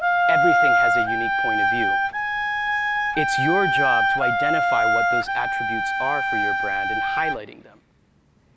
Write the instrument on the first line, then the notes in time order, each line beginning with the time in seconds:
clarinet
0.00 F5
1.05 G5
2.11 G#5
3.14 G5
4.19 F5
5.25 G5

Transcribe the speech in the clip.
Everything has a unique point of view. It's your job to identify what those attributes are for your brand and highlighting them.